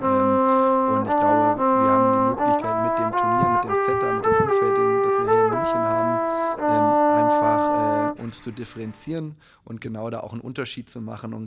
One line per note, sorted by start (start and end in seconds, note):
0.00 1.05 C4
1.07 1.56 D4
1.56 2.35 C4
2.38 2.61 D4
2.61 3.12 E4
3.12 3.64 F4
3.68 4.21 G4
4.23 4.48 A4
4.48 5.26 G4
5.26 5.52 A4
5.52 6.57 E4
6.58 8.16 D4